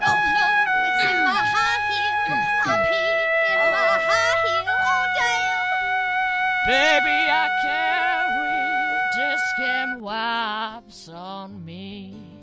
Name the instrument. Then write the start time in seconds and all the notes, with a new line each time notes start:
trumpet
0.00 G#5
0.66 F#5
1.34 G#5
2.67 E5
4.65 F#5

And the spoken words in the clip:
Oh, oh. oh, no, it's in my high heel. I peed in my oh. high heel. Oh damn! Baby, I carry Dis-Chem wipes on me.